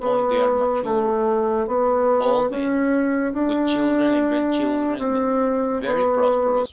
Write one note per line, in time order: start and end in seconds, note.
0.00 0.83 B3
0.84 1.67 A3
1.67 2.49 B3
2.49 3.33 C#4
3.33 4.98 D4
4.98 5.81 C4
5.84 6.66 B3